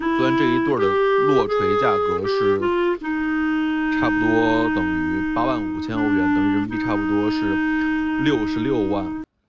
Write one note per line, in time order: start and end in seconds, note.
0.00 0.74 E4
0.76 1.46 G4
1.46 2.20 G#4
2.22 2.59 G4
2.59 2.96 F4
3.01 5.92 D#4
5.92 6.66 D4
6.68 9.24 D#4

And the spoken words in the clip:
虽然这一对的落锤价格是差不多等于八万五千欧元，等于人民币差不多是六十六万